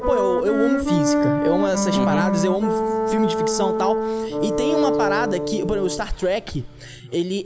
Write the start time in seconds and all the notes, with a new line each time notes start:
0.00 B3
0.44 C#4
0.83 D4
1.72 G3
2.59 A3
4.29 D3